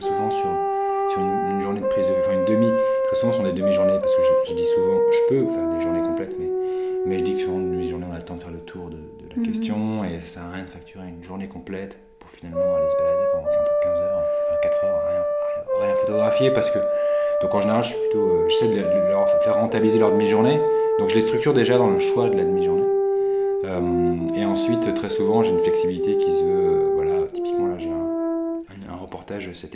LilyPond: \new Staff \with { instrumentName = "horn" } { \time 4/4 \tempo 4 = 67 g'2 c''2 | d''8 c''8 ais'4 e'4 fis'4~ | fis'4 a'2.~ | a'2 cis''4 d''4~ |
d''4. c''8 d''2 | a'4 d''4 a'2 | g'2~ g'8 f'8 e'4 | a'4 g'4. f'8 e'4 | }